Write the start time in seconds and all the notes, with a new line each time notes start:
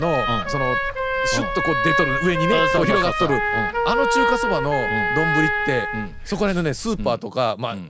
0.00 D#5
0.45 C#5
0.95 C5
1.40 C#5
2.33 C5
2.81 C#5
3.05 D#5
3.28 G#4
3.73 A#4
4.70 G#4